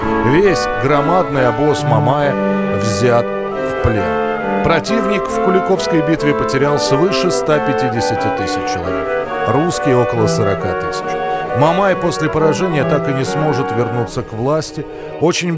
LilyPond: <<
  \new Staff \with { instrumentName = "flute" } { \time 4/4 \tempo 4 = 136 a'4 d''4 e''4 fis''4~ | fis''4 d''2. | e''4 f''2 e''4 | f''4 e''8 d''8 c''4 d''4 |
e''4 fis''4 g''4 fis''4 | e''4 fis''4 d''4 e''4 | cis''4 fis''4 d''4 cis''4 | b'4 e''4 fis''2 | }
  \new Staff \with { instrumentName = "clarinet" } { \time 4/4 e'4 b'4 a'2~ | a'4 b'2. | c''2 b'4 g'4 | a'4 b'4 a'4. g'8~ |
g'4 c''4 b'2 | ais'8 b'8 cis''4 b'4. cis''8 | ais'4 cis''4 b'4. ais'8 | b'4 cis''8 b'8 ais'2 | }
  \new Staff \with { instrumentName = "trombone" } { \time 4/4 cis'4 fis'4 e'4 d'4~ | d'2 g'2~ | g'4 a'4 d'4 c'4~ | c'4 b4 e'4 d'4 |
c'8 b8 a'4 d'8 e'8 fis'4 | g'4 fis'2 g'4 | fis'2.~ fis'8. e'16 | d'8 e'16 fis'16 g'4 cis'2 | }
  \new Staff \with { instrumentName = "double bass" } { \time 4/4 a4 b4 cis'4 d'4 | d4 g2. | c'8 b8 a4 g4 c'4 | a4 gis4 a4 b4 |
c'4 a4 b8 cis'8 d'4 | cis'8 b8 ais4 b4 e4 | fis4 ais4 b4 fis4 | g8 fis8 e4 fis2 | }
>>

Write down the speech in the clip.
Весь громадный обоз Мамая взят в плен. Противник в Куликовской битве потерял свыше 150 тысяч человек. Русские около 40 тысяч. Мамай после поражения так и не сможет вернуться к власти. Очень